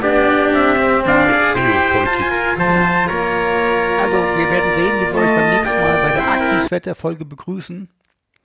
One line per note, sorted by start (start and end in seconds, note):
0.00 0.51 B3
0.00 0.76 D4
0.00 1.04 G4
0.00 0.52 D5
0.51 1.03 C4
0.51 1.04 E5
0.76 1.27 C4
1.03 1.54 D4
1.03 1.54 D5
1.03 1.55 F5
1.31 1.57 G#4
1.54 2.05 E4
1.54 2.07 G4
1.54 2.30 C5
1.54 2.05 G5
2.05 2.56 F4
2.05 6.14 F4
2.05 2.18 A5
2.19 2.58 G#5
2.30 2.56 A#4
2.56 3.07 F3
2.56 3.08 C5
2.56 3.07 A5
3.07 5.13 A#3
3.07 4.10 C#5
3.07 5.12 A#5
4.13 5.15 D5
5.13 5.65 A3
5.13 5.66 D#5
5.13 5.64 A5
5.64 6.17 A#3
5.64 6.17 D5
5.64 6.66 G5
6.14 6.68 C4
6.14 6.66 E4
6.14 6.39 C5
6.39 6.65 A#4